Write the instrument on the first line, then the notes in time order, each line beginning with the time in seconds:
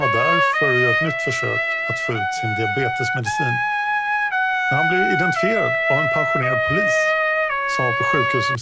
trumpet
0.00 C#5
0.53 D#5
1.06 E5
2.14 F#5
3.24 G#5
4.31 F#5
5.35 E5
6.42 D#5
7.49 C#5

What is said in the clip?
var där för att göra ett nytt försök att få ut sin diabetesmedicin. När han blev identifierad av en pensionerad polis som var på sjukhuset med